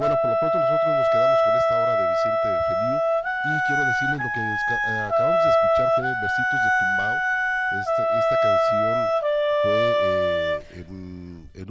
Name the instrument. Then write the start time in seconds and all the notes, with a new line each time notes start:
clarinet
0.00 E5
3.23 F#5
4.17 G#5
5.09 E5
6.01 F#5
7.85 E5
9.21 D5